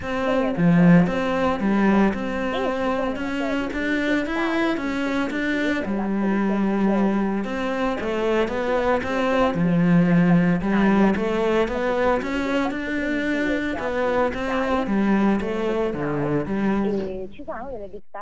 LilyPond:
\new Staff \with { instrumentName = "cello" } { \time 4/4 \tempo 4 = 113 c'4 f4 c'4 g4 | c'2 cis'4 d'4 | e'4 cis'4 d'4 g4~ | g2 c'4 a4 |
b4 c'4 f2 | g4 a4 b4 cis'4 | d'2 b4 c'4 | g4 a4 d4 g4 | }